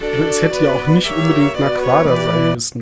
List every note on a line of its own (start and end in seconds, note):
0.00 0.49 D4
0.00 1.02 F#4
0.00 0.50 A4
0.00 1.03 D5
0.50 1.02 B3
0.50 1.02 B4
1.02 1.54 A#3
1.02 1.53 G4
1.02 1.57 C#5
1.02 1.54 E5
1.53 2.06 B3
1.53 2.04 F#4
1.53 2.55 B4
1.53 1.80 D5
1.82 2.06 C#5
2.05 2.55 E3
2.05 2.31 G4
2.05 2.55 D5
2.34 2.55 E4